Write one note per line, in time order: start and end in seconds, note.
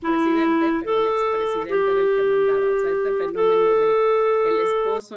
0.02 0.83 E4
0.83 1.67 A4
1.69 3.34 G4
3.34 5.00 A4